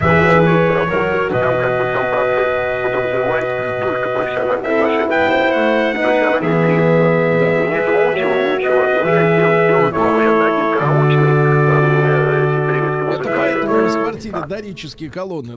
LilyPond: <<
  \new Staff \with { instrumentName = "trumpet" } { \time 4/4 \tempo 4 = 136 e''4 cis''2 dis''4~ | dis''1~ | dis''2~ dis''8 e''8 fis''8 g''8~ | g''8 fis''2 e''4.~ |
e''2.~ e''8 dis''8~ | dis''8 e''2 cis''4.~ | cis''8 d''2.~ d''8~ | d''2 e''4 cis''4 | }
  \new Staff \with { instrumentName = "clarinet" } { \time 4/4 b'2 ais'4 b'4~ | b'1~ | b'2~ b'8 a'4 b'8 | c''4. b'4 gis'4.~ |
gis'4. b'4 cis''4 b'8~ | b'2~ b'8 a'4.~ | a'1~ | a'2 b'4 a'4 | }
  \new Staff \with { instrumentName = "horn" } { \time 4/4 gis'2 fis'2~ | fis'1~ | fis'2~ fis'8 e'4.~ | e'4. dis'4 b4.~ |
b4. gis'4 fis'4.~ | fis'8 gis'2 e'4.~ | e'8 fis'2.~ fis'8~ | fis'2 e'2 | }
  \new Staff \with { instrumentName = "double bass" } { \time 4/4 e2 fis4 b,4~ | b,1~ | b,4. b4 c'4 b8~ | b8 a4 b4 e4.~ |
e4. gis4 ais4 b8~ | b8 e2 a4.~ | a8 d2.~ d8~ | d2 gis4 a4 | }
>>